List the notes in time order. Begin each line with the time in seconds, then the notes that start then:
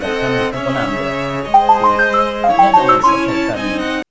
0.00 C4 A4 D#5 F#5
0.51 C#4 G#4 C#5 E5
0.93 C#3
1.44 G#3 D#5
1.58 C5
2.48 E4 C#5
2.74 D#4 F#4 C5
3.00 C#4 E4 C#5 G#5
3.28 A5
3.52 C4 D#4 D#5 G#5
3.79 F#5